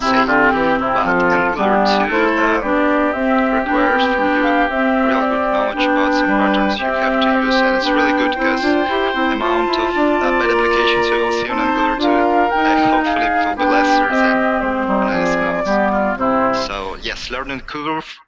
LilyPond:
<<
  \new Staff \with { instrumentName = "flute" } { \time 4/4 \tempo 4 = 115 g'2 a'4 g'4 | c''4 d''4 e''4 g''4~ | g''8 f''8 e''4 d''4 g''4~ | g''4 e''4 c''4 g''4~ |
g''2 a''2 | ais''2 a''4 f''4 | g''4 f''4 g''4 dis''4 | c''4 d''2 c''4 | }
  \new Staff \with { instrumentName = "oboe" } { \time 4/4 e'8 f'8 g'8 e'8 f'4 d'4 | a'4 g'2.~ | g'1 | b'4 g'2. |
c''2. d''4~ | d''2 c''4 ais'4~ | ais'4 gis'4 g'2~ | g'8 dis'8 gis'4 g'8 f'8 e'4 | }
  \new Staff \with { instrumentName = "clarinet" } { \time 4/4 c'2. b4 | e'4 d'4 c'4 d'8 c'8 | d'4 c'2 d'4~ | d'4 c'2 d'4 |
e'8 f'8 g'8 e'8 f'2~ | f'2 dis'4 f'4 | dis'2 d'4 c'4~ | c'2 b4 c'4 | }
  \new Staff \with { instrumentName = "bassoon" } { \time 4/4 c8 d8 e8 c8 f4 g4 | a4 b4 c'4 b4~ | b4 c'2 b4 | g4 c'2 b4 |
c'8 d'8 e'8 c'8 f'8 e'8 d'8 c'8 | ais2 c'4 d'4 | dis'2 b4 c'4 | gis8 g8 f4 g4 c4 | }
>>